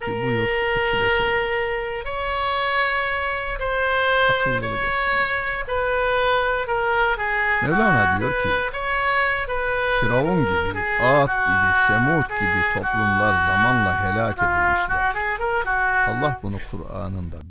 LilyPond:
\new Staff \with { instrumentName = "oboe" } { \time 4/4 \tempo 4 = 117 ais'1 | cis''2. c''4~ | c''4 cis''2 b'4~ | b'4 ais'4 gis'4 fis'4 |
b'4 cis''4. b'4. | ais'4 gis'4 fis'2 | gis'4 fis'2. | f'4 fis'8 gis'8 ais'8 fis'4. | }